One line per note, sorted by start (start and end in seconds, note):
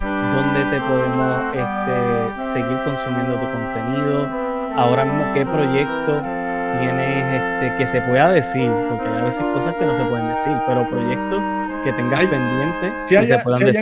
0.00 0.76 G3
0.00 0.75 D4
0.00 1.17 G4
0.00 0.77 B4
0.75 1.57 A3
0.75 1.53 C4
0.75 1.55 C5
1.19 1.54 F#4
1.53 2.36 G3
1.53 2.31 B3
1.53 4.65 G4
1.53 2.33 D5
2.34 8.58 C4
2.34 3.12 C4
2.34 5.43 E5
3.12 3.89 C3
3.89 4.28 C4
4.29 4.68 B3
4.69 5.06 A3
4.69 5.45 A4
5.06 5.44 G3
5.43 5.83 F3
5.43 6.23 A#4
5.43 6.21 G5
5.84 6.23 E3
6.21 8.56 F3
6.21 8.57 A4
6.21 10.10 F5
8.56 8.95 A#3
8.56 8.95 D4
8.56 11.68 A#4
8.95 9.34 C4
8.95 9.34 D#4
9.34 9.73 D4
9.34 9.74 F4
9.74 10.14 A#3
9.74 10.12 D4
10.12 13.23 D#4
10.12 10.90 D#4
10.12 10.90 G5
10.90 11.68 G3
10.90 11.68 A#5
11.68 13.23 G#3
11.68 13.23 C5
11.68 13.23 G#5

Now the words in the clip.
¿Dónde te podemos este, seguir consumiendo tu contenido? Ahora mismo, ¿qué proyecto tienes este, que se pueda decir? Porque hay a veces cosas que no se pueden decir, pero proyectos que tengas Hay- pendiente Si hay, se si puedan hay decir.